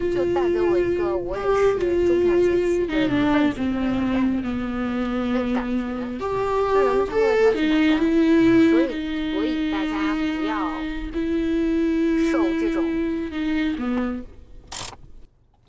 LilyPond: \new Staff \with { instrumentName = "viola" } { \time 4/4 \tempo 4 = 135 f'2. g'4 | f'2~ f'8 dis'8 d'4 | c'2 b2~ | b2 g'2 |
a'4 dis'4 e'2 | dis'1~ | dis'4 e'2.~ | e'2 dis'4 b4 | }